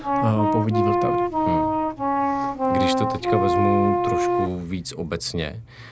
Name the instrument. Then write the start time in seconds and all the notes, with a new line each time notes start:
saxophone
0.00 C#4
0.33 D#4
0.68 F4
1.29 D#4
1.94 C#4
2.54 C4
3.20 F4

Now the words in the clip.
uh, povodí Vltavy. Hmm. Když to teďka vezmu trošku víc obecně,